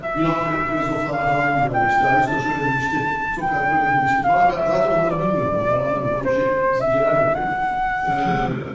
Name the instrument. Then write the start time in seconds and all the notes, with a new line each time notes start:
flute
0.02 E5
1.12 F5
1.73 G5
2.26 A5
3.40 G5
4.23 F5
4.55 E5
5.10 D5
6.24 C5
6.80 E5
7.34 F#5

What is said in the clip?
Yunan fil- filozoflarına falan giderler işte Aristo şöyle demişti, Sokrat böyle demişti falan ben zaten onları bilmiyorum, onları anlamıyorum. O işi bizim Celal bakıyor. Ee,